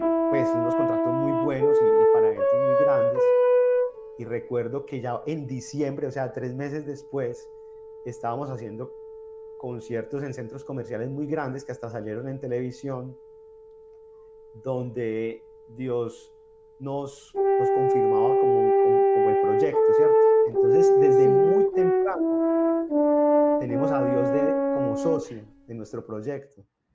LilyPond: \new Staff \with { instrumentName = "horn" } { \time 4/4 \tempo 4 = 76 e'2 a'4 cis''4 | b'4 a'2.~ | a'1~ | a'1~ |
a'1~ | a'2 g'2~ | g'4 a'4 g'4. fis'8 | e'4 d'4 cis'2 | }